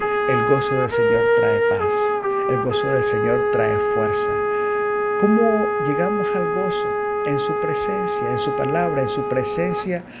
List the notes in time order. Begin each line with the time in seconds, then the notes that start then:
0.00 G#4
0.90 A#4
1.79 G#4
2.21 G4
2.69 G#4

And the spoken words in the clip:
El gozo del Señor trae paz. El gozo del Señor trae fuerza. ¿Cómo llegamos al gozo? En su presencia, en su palabra, en su presencia